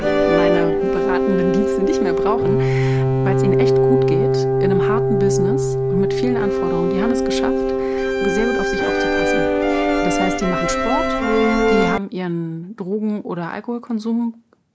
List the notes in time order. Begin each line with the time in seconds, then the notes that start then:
0.00 B3 D4 G4 D5
0.78 C4 E5
2.40 C3
6.39 C4
7.96 G5
8.80 B3 D4
9.61 F5
10.40 C4 E5
11.20 A3 A4 F5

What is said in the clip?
meine beratenden Dienste nicht mehr brauchen, weil es ihnen echt gut geht in einem harten Business und mit vielen Anforderungen. Die haben es geschafft, sehr gut auf sich aufzupassen. Das heißt, die machen Sport, die haben ihren Drogen- oder Alkoholkonsum